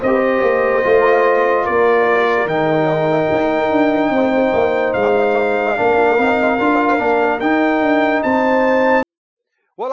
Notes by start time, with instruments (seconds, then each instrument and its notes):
0.00 tuba C4, horn C5, trumpet D#5
0.06 trombone G4
0.41 tuba A#3
0.84 tuba A3, trombone F4
1.64 tuba A#3, horn A#4, trumpet D5
2.45 tuba D#3, trombone D#4, trumpet G5
3.31 tuba D#4
3.70 tuba D4
4.10 tuba C4, horn C5
4.53 tuba A#3
4.93 tuba G#3, trumpet F5
5.76 tuba A#3, trombone D4, horn A#4
6.17 tuba C4, trombone D#4
6.59 tuba D4, trombone F4
6.98 tuba A#3, trombone D4
7.40 tuba D#4, trombone D#4, trumpet G5
7.81 tuba D4
8.22 tuba C4, horn C5, trumpet A5